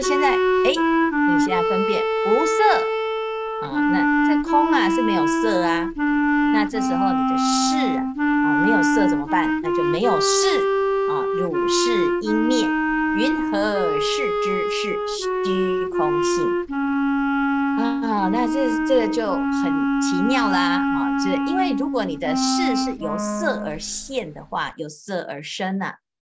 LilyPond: \new Staff \with { instrumentName = "clarinet" } { \time 4/4 \tempo 4 = 81 fis'4 e'8 d'8 a'2~ | a'4 d'4 e'2 | d'4 c'2 d'4~ | d'8 dis'8 f'8 g'2 f'8~ |
f'8 dis'2 gis'4.~ | gis'8 fis'4 f'4 cis'4.~ | cis'8 dis'4. cis'2~ | cis'2 c'4 gis4 | }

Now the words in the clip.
现在哎，你现在分辨无色啊，那这空啊是没有色啊。那这时候你的视啊。哦，没有色怎么办？那就没有视啊！汝是应灭，云何识之是虚空性？啊，那这这个就很奇妙啦，啊，就是因为如果你的识是由色而现的话，由色而生呐、啊，